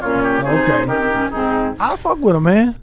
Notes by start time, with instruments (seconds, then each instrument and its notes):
0.00 bassoon A#2, clarinet C#4, oboe F4, flute C#5
0.23 oboe G4
0.44 bassoon C3, clarinet D#4, oboe G#4, flute C5
0.67 bassoon C#3
0.86 bassoon D#3, clarinet C#4, oboe G4, flute A#4
0.99 clarinet C4
1.10 clarinet C#4
1.30 bassoon G#2, clarinet C4, oboe D#4, flute G#4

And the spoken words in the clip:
okay. Yeah. I'll fuck with them, man.